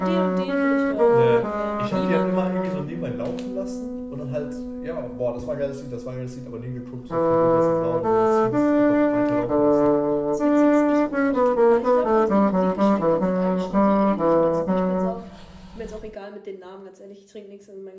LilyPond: \new Staff \with { instrumentName = "bassoon" } { \time 4/4 \tempo 4 = 127 fis4 cis'4 ais4 gis4 | fis2 b2~ | b1~ | b2. e4~ |
e4 a4 d'2 | d2 d'4. cis'8 | b8 ais8 b8 a8 g8 fis8 g8 e8 | fis4 g4 e4 fis4 | }